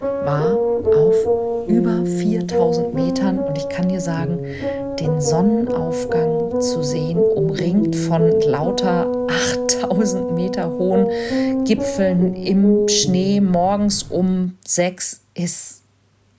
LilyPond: \new Staff \with { instrumentName = "tuba" } { \time 4/4 \tempo 4 = 143 cis'4 ais4 a4 ais4 | f2 ais4 c'4 | cis'2 cis4 cis'4 | b8 ais4 b4 ais4 b8~ |
b4 a8 g8 fis8 e4 a8~ | a8 b2.~ b8~ | b2 ais4 c'4 | cis'4 fis4 gis4 cis4 | }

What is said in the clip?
war auf über 4000 Metern und ich kann dir sagen, den Sonnenaufgang zu sehen, umringt von lauter 8000 Meter hohen Gipfeln im Schnee morgens um sechs, ist